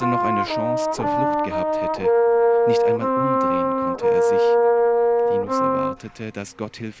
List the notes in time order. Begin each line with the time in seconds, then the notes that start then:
0.00 F4
0.48 D#4
1.01 D4
1.49 D#4
2.00 A#3
2.99 C4
3.98 A#3
5.46 C4